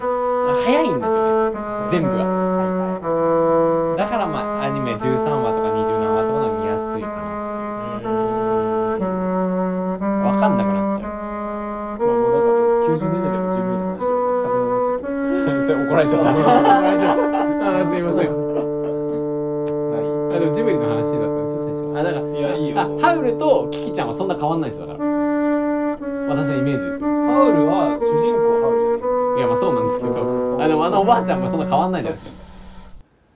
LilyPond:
\new Staff \with { instrumentName = "bassoon" } { \time 4/4 \tempo 4 = 60 b4 a8 gis8 fis4 e4 | gis4 a2 gis4 | a4 fis4 g4 gis4 | ais4 fis4 b4 cis'4 |
d'2 d2~ | d1~ | d4 d'4 cis'4 d'4 | ais4 b4 b,4 fis4 | }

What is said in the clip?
ら。あ早いんですよね。全部が。へはいはいはいはいはい。だからまあアニメ13話とか20何話とかのは見やすいかなっていう気がするなっていう。分かんなくなっちゃう まあもうなんかもう90年代でもジブリの話でも全くなくなっちゃったねそれ それ怒られちゃった。怒られちゃった。あーすいません。はい。あでもジブリの話だったんですよ最初は。あだからいやいいよ。もうあハウルとキキちゃんはそんな変わんないんですよだから。私のイメージですよ。ハウルは主人公ハウルじゃねえからな。いやまあそうなんですけど。うん。あでもあのおばあちゃんもそんな変わんないじゃないですか。